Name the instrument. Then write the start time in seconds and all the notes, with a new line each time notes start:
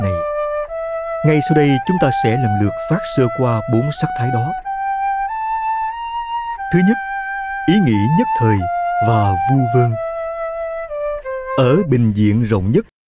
flute
0.00 D5
0.67 E5
1.32 F#5
1.67 G5
1.84 A5
1.98 G5
2.29 F#5
2.63 E5
3.94 F#5
4.64 G5
5.27 A5
5.90 A#5
6.57 G5
7.92 A5
8.58 F5
9.23 G5
9.56 F5
9.89 E5
10.88 D5
11.24 C5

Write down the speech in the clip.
này. Ngay sau đây chúng ta sẽ lần lượt phát sơ qua bốn sắc thái đó. Thứ nhất, ý nghĩ nhất thời và vu vơ. Ở bình diện rộng nhất,